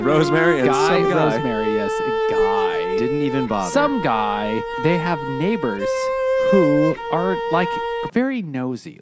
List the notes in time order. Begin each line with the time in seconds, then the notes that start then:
0.00 F4
0.60 G4
1.16 A4
3.48 A#4
5.78 C5
6.96 A#4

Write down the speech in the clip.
Yeah, Rosemary and guy, some guy. Rosemary, yes, a guy. Didn't even bother. some guy. They have neighbors who are like very nosy.